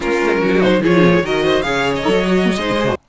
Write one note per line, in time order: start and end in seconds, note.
0.00 0.20 A#3
0.00 0.61 C#4
0.00 0.40 F4
0.00 0.62 A#4
0.21 0.42 G#3
0.40 0.83 F#3
0.40 0.81 F#4
0.61 0.81 D#4
0.61 0.82 C5
0.82 1.21 F3
0.82 1.24 F4
0.82 1.23 G#4
0.82 1.25 C#5
1.21 1.62 D#3
1.21 1.63 F#4
1.21 1.44 A#4
1.21 1.62 D#5
1.44 1.64 C5
1.62 2.04 C#3
1.62 2.03 G#4
1.62 2.58 C#5
1.62 1.92 F5
1.95 2.96 D#5
2.03 2.56 F#3
2.03 2.23 A4
2.26 2.57 F#4
2.56 2.96 G#3
2.56 2.78 D#4
2.56 2.96 C5
2.78 2.86 G#4
2.86 2.96 F#4